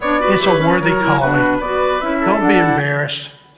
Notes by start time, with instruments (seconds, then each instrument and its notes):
0.00 bassoon B3, clarinet D4, oboe C#5, flute D5
0.20 clarinet F#4, oboe B4
0.37 bassoon E3, clarinet G4, flute C#5
0.59 clarinet C#4
0.80 bassoon F#3, clarinet F#4, oboe A#4
0.99 clarinet E4
1.20 bassoon B2, clarinet D4, oboe F#4, flute B4
1.57 bassoon B3, oboe B4, flute D5
1.64 clarinet F#4
2.01 bassoon C#4, clarinet E4, flute E5
2.20 oboe A4
2.39 clarinet D4, bassoon D4, flute F#5
2.58 clarinet E4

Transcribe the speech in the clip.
It's a worthy calling. Don't be embarrassed